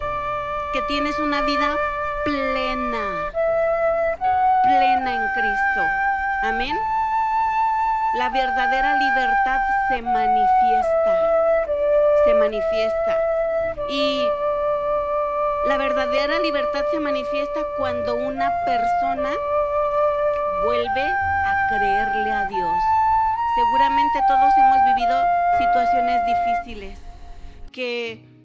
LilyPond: \new Staff \with { instrumentName = "flute" } { \time 4/4 \tempo 4 = 72 d''1 | e''4 fis''4 g''2 | a''2 g''2 | fis''4 e''4 d''4 e''4~ |
e''8 d''2.~ d''8~ | d''2 f''4 d''4~ | d''4 g''2 a''4 | ais''4 g''4 f''2 | }